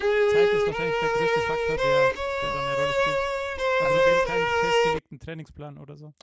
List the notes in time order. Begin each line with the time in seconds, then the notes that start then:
0.00 G#4
0.71 A#4
1.77 C5
2.15 C#5
3.57 C5
4.25 A#4